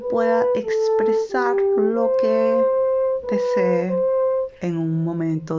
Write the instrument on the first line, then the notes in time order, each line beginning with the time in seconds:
horn
0.00 B4
0.63 A4
1.30 G4
1.94 C5
3.23 B4
3.87 C5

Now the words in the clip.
pueda expresar lo que desee en un momento